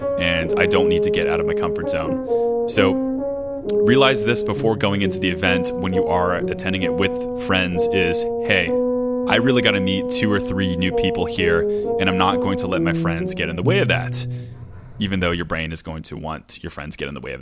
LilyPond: \new Staff \with { instrumentName = "tuba" } { \time 4/4 \tempo 4 = 132 cis'4 gis2. | cis'8 c'8 ais4 c'4 cis'4 | gis2 cis4 fis4 | b4 ais4 fis4 b4~ |
b4 ais2 b4~ | b1 | ais4 gis4 ais4 b4 | e4 fis4 b,2 | }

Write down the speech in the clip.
and I don't need to get out of my comfort zone. So realize this before going into the event when you are attending it with friends is, hey, I really got to meet two or three new people here, and I'm not going to let my friends get in the way of that, even though your brain is going to want your friends get in the way of